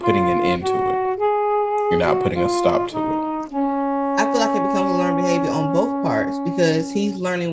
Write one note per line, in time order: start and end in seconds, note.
0.00 0.58 F4
0.59 1.16 F#4
1.16 2.02 G#4
2.02 2.31 F#4
2.31 2.88 F4
2.89 3.47 D#4
3.47 7.20 C#4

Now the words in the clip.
putting an end to it. You're not putting a stop to it. I feel like it becomes a learned behavior on both parts because he's learning